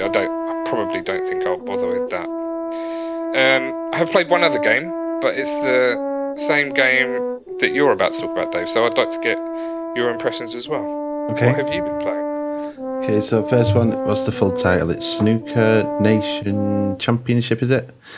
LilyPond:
\new Staff \with { instrumentName = "horn" } { \time 4/4 \tempo 4 = 113 e'2 fis'4 b4 | e'1 | d'4 e'4 d'4 cis'4 | d'8 cis'8 b4 fis'4 e'4~ |
e'1 | d'1 | c'4 d'4 c'4 b4 | e'4 d'2 c'4 | }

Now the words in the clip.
I don't, I probably don't think I'll bother with that. Um, I have played one other game, but it's the same game that you're about to talk about, Dave. So I'd like to get your impressions as well. okay. What have you been playing? Okay, so first one, what's the full title? It's Snooker Nation Championship, is it?